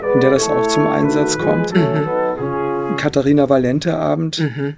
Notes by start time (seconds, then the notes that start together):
0.00 G#3 B3 B4 D5
0.34 A3 E4 C#5
1.03 D#3 F#4 B4
1.37 F3 G#3 G#4
1.70 F#3 A3 C#4 A4
2.03 B3 D#4
2.36 C#3 C#4 F4 G#4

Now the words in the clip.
in der das auch zum Einsatz kommt. Mhm. Katharina Valente Abend, Mhm.